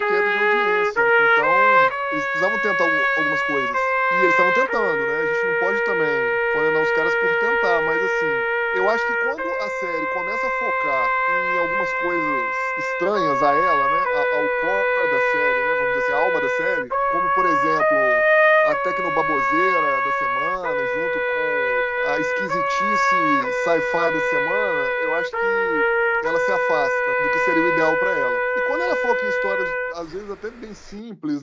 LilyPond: \new Staff \with { instrumentName = "trumpet" } { \time 4/4 \tempo 4 = 64 gis'4 ais'8 c''8 cis''2 | c''4 ais'2.~ | ais'2 c''2~ | c''2 cis''4 b'4~ |
b'2 cis''4 dis''4 | cis''2 b'2 | cis''4 b'2 ais'4 | b'1 | }